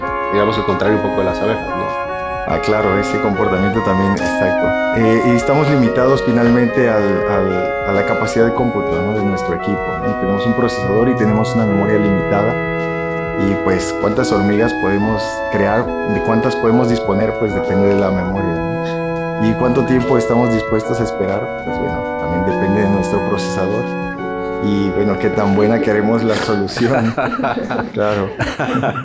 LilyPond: <<
  \new Staff \with { instrumentName = "trumpet" } { \time 4/4 \tempo 4 = 72 cis''4 gis''2 f''4 | fis''8 ais''8 gis''8 fis''8 f''4 dis''4~ | dis''4 f''4 fis''4. e''8 | dis''4. e''2~ e''8~ |
e''4 fis''8 gis''8 a''4 gis''4 | fis''2 gis''2 | e''4 fis''2 gis''4~ | gis''4 fis''2. | }
  \new Staff \with { instrumentName = "horn" } { \time 4/4 gis'2 cis''2~ | cis''4 dis''4 cis''2 | c''4 cis''2 b'8 ais'8 | b'1~ |
b'2 cis''4 gis'4 | cis''4 b'2. | cis''2 b'2~ | b'4 a'2. | }
  \new Staff \with { instrumentName = "trombone" } { \time 4/4 f'4 dis'4 f'8 fis'8 gis'4 | fis'8 f'8 dis'4 f'8 gis'8 ais'4 | gis'2 cis'4 fis'4~ | fis'2 gis'2~ |
gis'4 fis'4 e'2~ | e'4 dis'4 e'2~ | e'2 d'2 | cis'1 | }
  \new Staff \with { instrumentName = "tuba" } { \time 4/4 cis'4 c'4 cis'4. c'8 | ais4 c'4 cis'4 fis4 | gis4 cis'8 b8 ais8 gis8 fis4 | b4 b,4 e2 |
e'4 dis'4 cis'4 b4 | a4 b4 e2 | a4 ais4 b4 f4~ | f4 fis2. | }
>>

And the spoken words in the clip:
Digamos el contrario un poco de las abejas, ¿no? Ah, claro, ese comportamiento también, exacto. Eh, y estamos limitados finalmente al, al, a la capacidad de cómputo ¿no? de nuestro equipo. ¿no? Tenemos un procesador y tenemos una memoria limitada. Y pues cuántas hormigas podemos crear, de cuántas podemos disponer, pues depende de la memoria. ¿no? Y cuánto tiempo estamos dispuestos a esperar, pues bueno, también depende de nuestro procesador y bueno, qué tan buena queremos la solución. claro.